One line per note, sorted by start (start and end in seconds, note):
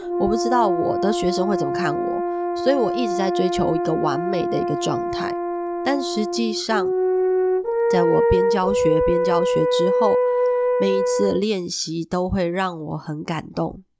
0.00 6.67 F4
6.70 7.64 F#4
7.64 8.59 A#4
8.62 11.44 B4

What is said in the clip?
我不知道我的学生会怎么看我，所以我一直在追求一个完美的一个状态。但实际上，在我边教学边教学之后，每一次练习都会让我很感动，